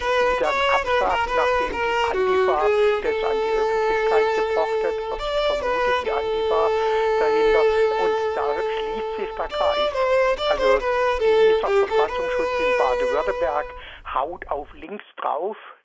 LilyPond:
\new Staff \with { instrumentName = "violin" } { \time 4/4 \tempo 4 = 139 b'4 cis''4 b'8 ais'8 b'4 | ais'4 fis'4 gis'4 a'4~ | a'1 | d''4 b'4 a'2~ |
a'1~ | a'2 d''4 c''4 | d''8 c''8 b'4 a'4 g'8 a'8 | b'1 | }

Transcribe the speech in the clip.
die dann absagt, nachdem die Antifa das an die Öffentlichkeit gebracht hat, was ich vermute, die Antifa dahinter. Und da schließt sich der Kreis. Also dieser Verfassungsschutz in Baden-Württemberg haut auf links drauf,